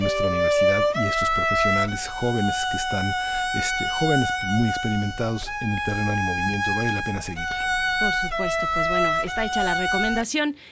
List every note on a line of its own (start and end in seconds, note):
0.00 0.94 D5
0.94 1.87 E5
1.87 5.45 F#5
5.45 7.35 G#5
7.35 8.31 F#5
8.31 9.26 E5
9.27 10.22 F#5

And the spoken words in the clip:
nuestra universidad y estos profesionales jóvenes que están este jóvenes muy experimentados en el terreno del movimiento. Vale la pena seguirlo por supuesto, pues bueno, está hecha la recomendación